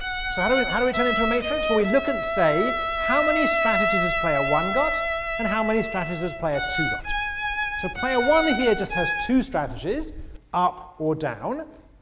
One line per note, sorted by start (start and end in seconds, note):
0.00 0.93 F#5
0.93 1.40 E5
1.41 1.83 D#5
1.83 6.52 E5
6.53 7.00 F#5
7.04 7.95 G#5
7.95 8.88 F#5
8.89 9.36 G#5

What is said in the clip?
So how do we, how do we turn into a matrix? Well, we look and say, how many strategies has player 1 got, and how many strategies has player 2 got? So player 1 here just has two strategies, up or down,